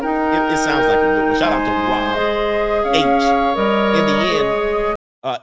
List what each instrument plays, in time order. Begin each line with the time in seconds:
0.00 clarinet D#4, bassoon D#4, oboe A#4, flute G5
0.72 bassoon D#3
1.40 bassoon G#3, oboe C5, flute G#5
2.13 clarinet G#4, flute D#5
2.83 bassoon C#4, oboe C#5, flute F5
3.54 bassoon G3, clarinet A#4, flute D#5
4.26 bassoon G#3, clarinet G#4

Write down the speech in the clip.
It, it sounds like a good one. Shout out to Rob H. In the end, uh,